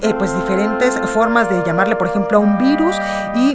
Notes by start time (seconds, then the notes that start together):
0.00 A3 C4 F4 C5
1.16 A#3 D5
2.36 G3 G4 D#5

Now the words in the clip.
eh, pues diferentes formas de llamarle, por ejemplo, a un virus y